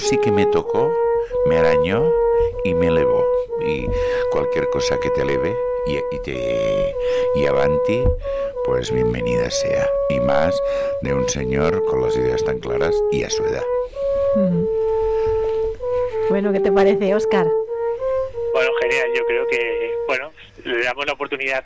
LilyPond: \new Staff \with { instrumentName = "horn" } { \time 4/4 \tempo 4 = 95 gis'4 ais'4 b'4 ais'4 | b'4. ais'8 b'2~ | b'2 cis''4 b'4~ | b'4 cis''8 b'8 a'8 b'8 cis''4~ |
cis''4. b'8 a'2 | gis'4 a'8 b'8 cis''4 a'4~ | a'4 b'8 a'8 g'4 a'4 | ais'8 c''8 ais'2. | }